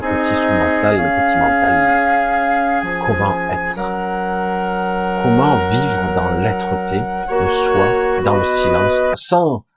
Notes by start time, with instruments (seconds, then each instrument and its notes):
0.00 bassoon C4, clarinet D#4, oboe G#4, flute D#5
0.92 clarinet C#4, bassoon C#4, flute F5
2.81 bassoon F3, flute G#5
3.75 bassoon F#3, oboe A#4, flute F#5
7.27 bassoon A#3, clarinet F#4, oboe C#5
8.21 bassoon B3, oboe B4, flute D#5